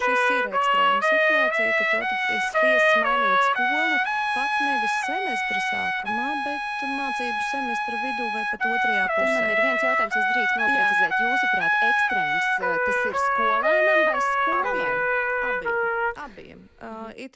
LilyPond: \new Staff \with { instrumentName = "trumpet" } { \time 4/4 \tempo 4 = 119 b'4 cis''4 dis''4 e''4 | fis''4 dis''4 cis''4 fis''4 | gis''2 fis''2 | gis''1~ |
gis''4 fis''4 e''2 | fis''4 gis''4 fis''4 gis''4 | fis''4 b'4 cis''4 dis''4 | cis''4 b'2 ais'4 | }